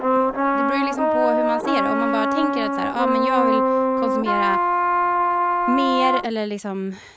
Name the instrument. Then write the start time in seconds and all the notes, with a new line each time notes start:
trombone
0.00 C4
0.34 C#4
0.97 D#4
1.65 C#4
2.96 C4
4.25 F4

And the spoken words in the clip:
det beror ju liksom på hur man ser det. Om man bara tänker att så här, ah, men jag vill konsumera mer eller liksom